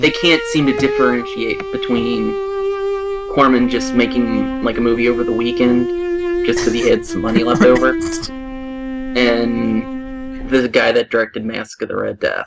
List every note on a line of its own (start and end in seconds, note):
0.02 0.58 A#4
0.58 1.17 G#4
1.18 3.53 G4
3.53 4.71 C4
4.72 7.07 F4
7.07 8.25 E4
8.26 10.60 C4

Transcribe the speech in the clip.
they can't seem to differentiate between Corman just making like a movie over the weekend just because he had some money left over, and the guy that directed Mask of the Red Death.